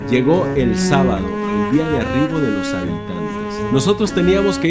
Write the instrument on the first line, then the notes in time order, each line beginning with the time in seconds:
cello
0.00 C#3
0.59 F#3
1.19 G#3
1.73 A#3
2.02 C4
2.30 C#4
2.88 G#3
4.09 C#4